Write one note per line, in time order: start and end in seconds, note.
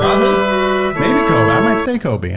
0.00 0.93 G3
0.00 0.45 G4
0.00 0.94 B4
0.00 1.86 E5
0.46 0.93 F#4
0.93 1.86 A3
0.93 1.86 E4
0.93 1.86 C#5